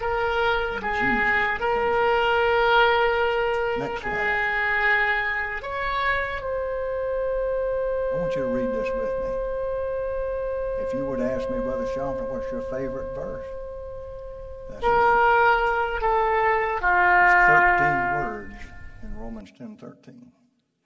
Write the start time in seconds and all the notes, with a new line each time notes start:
0.00 A#4
0.81 G#4
1.59 A#4
4.03 G#4
5.62 C#5
6.41 C5
14.81 A#4
16.01 A4
16.81 F4